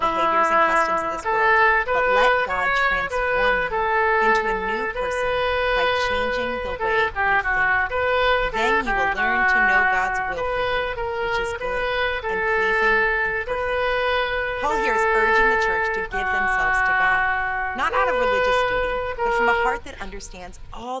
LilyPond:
\new Staff \with { instrumentName = "oboe" } { \time 4/4 \tempo 4 = 97 e'2 a'4 b'4 | cis''4 b'4 a'2 | b'2. a'8 g'8 | fis'8. b'4 a'8 g'8 fis'4~ fis'16~ |
fis'8. b'4 ais'4 b'4 a'16~ | a'4.~ a'16 b'2 a'16~ | a'2 fis'2~ | fis'4 b'2 ais'4 | }